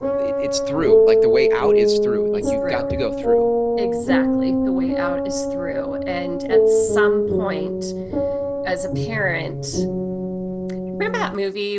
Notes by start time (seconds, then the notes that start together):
0.01 C#4
0.83 A3
1.59 G#3
2.43 C#4
3.23 A#3
4.07 C4
4.88 C#4
6.49 A3
6.88 G#3
7.29 F#3
8.12 C#4
8.92 C#3
9.75 F#3